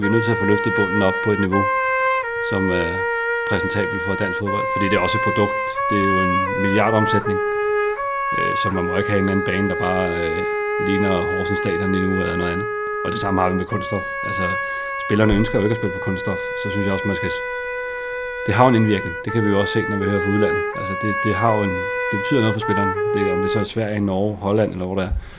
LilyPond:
\new Staff \with { instrumentName = "trumpet" } { \time 4/4 \tempo 4 = 81 ais'2 c''4 ais'4~ | ais'2 c''4.~ c''16 cis''16~ | cis''8. b'8 a'8 gis'4 cis''4 gis'16~ | gis'1~ |
gis'2~ gis'8 cis''4.~ | cis''8 b'2.~ b'8~ | b'2 a'4 gis'4 | cis''4 b'4. a'8 gis'4 | }